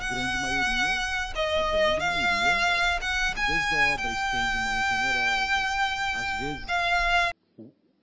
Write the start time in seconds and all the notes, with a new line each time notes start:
0.00 F#5
1.35 D#5
1.99 F5
3.01 F#5
3.36 G#5
3.97 G5
6.68 F5